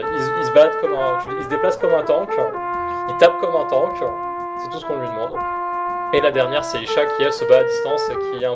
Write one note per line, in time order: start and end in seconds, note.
0.02 0.84 A4
0.84 0.97 G4
0.99 1.25 F4
1.27 1.50 G4
1.50 1.75 A4
1.80 2.02 A#4
2.02 2.27 E4
2.27 2.53 A4
2.53 4.81 F4
4.81 5.32 E4
5.34 6.32 F4
6.32 6.83 E4
6.86 7.37 A4
7.38 7.88 A#4
7.88 8.13 A4
8.13 8.38 G4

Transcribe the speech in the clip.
hein, il, se- il se balade comme un, il se déplace comme un tank. Il tape comme un tank. C'est tout ce qu'on lui demande. Et la dernière, c'est Isha qui, elle, se bat à distance et qui est un